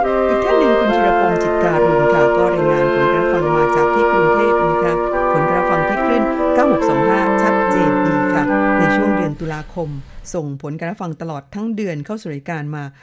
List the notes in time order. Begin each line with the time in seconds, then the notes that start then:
0.00 C4 G4 C5 D#5
0.47 A#3
0.86 A3 F4 F5
1.30 D#5
1.71 A#3 A#4 D5
2.55 A3 C5
3.40 A#3 A#4 D5
5.10 B3 G4
5.93 C4 E4 E5
6.35 B3 D5
6.79 A3 A4 C5
7.23 G3
7.65 F#3 D4
8.43 G3 G4 B4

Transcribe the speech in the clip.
อีกท่านหนึ่งคุณธีรพงศ์จิตการุณค่ะ ก็รายงานผลการรับฟังมาจากที่กรุงเทพนะคะผลการรับฟังที่คลื่น 9625 ชัดเจนดีค่ะ ในช่วงเดือนตุลาคมส่งผลการฟังตลอดทั้งเดือนเข้าสู่รายการมา